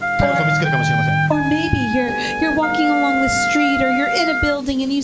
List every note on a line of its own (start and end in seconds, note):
0.00 0.64 F5
0.64 1.30 G5
1.31 2.61 G#5
2.61 4.58 F5